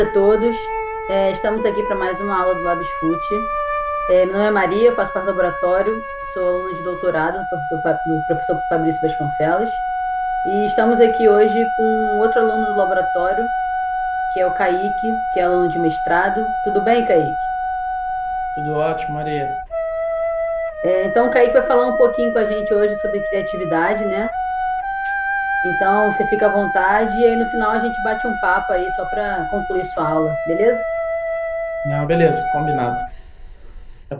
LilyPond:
\new Staff \with { instrumentName = "flute" } { \time 4/4 \tempo 4 = 58 a'4. b'8 cis''4 d''4 | cis''2. fis''4~ | fis''1~ | fis''1~ |
fis''2. e''4 | dis''2. e''8 fis''8 | g''2 fis''2~ | fis''4 e''2 fis''4 | }